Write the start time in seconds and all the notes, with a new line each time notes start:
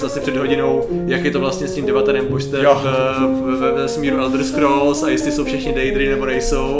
0.00 C#4
0.22 C4
0.46 A#3
0.88 F3
1.35 F#3
1.81 G#3
2.28 C#3
3.16 C4
3.60 A#3
4.05 C4
4.52 D4
4.96 D#4
5.20 D4
5.44 C4
5.64 A#3
5.86 G#3
6.31 A#3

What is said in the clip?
asi před hodinou, jak je to vlastně s tím debaterem božstev v, v, ve smíru Elder Scrolls a jestli jsou všichni Daydry nebo nejsou.